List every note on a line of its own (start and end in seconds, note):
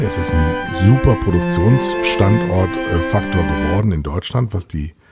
0.00 0.65 B3
0.00 0.63 D4
0.00 0.65 B4
0.00 1.30 G5
0.66 1.29 C4
0.66 1.31 E4
0.66 3.47 C5
1.29 1.60 F3
1.29 2.54 F4
1.29 2.56 A5
1.61 1.91 G3
1.91 2.23 A3
2.23 2.55 F3
2.54 3.16 C4
2.54 3.17 E4
2.54 3.80 G5
3.16 3.79 G3
3.16 3.80 D4
3.47 3.79 B4